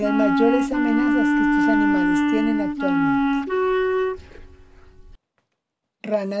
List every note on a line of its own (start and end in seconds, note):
0.00 0.69 C#4
0.69 2.76 D4
2.76 3.45 C#4
3.46 4.15 F#4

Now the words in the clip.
las mayores amenazas que estos animales tienen actualmente. Rana